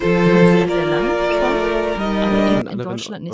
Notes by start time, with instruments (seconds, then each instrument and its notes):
0.00 cello F3, viola F4, violin A4 C5
0.64 cello A#3, violin A#4 D5
1.28 cello A3
1.96 cello G3, viola D#4, violin D#5
2.30 viola D4